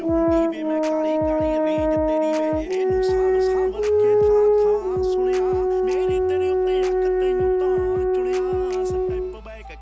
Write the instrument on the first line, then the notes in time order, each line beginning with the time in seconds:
horn
0.00 E4
0.53 D#4
2.65 F#4
3.75 G#4
4.81 F#4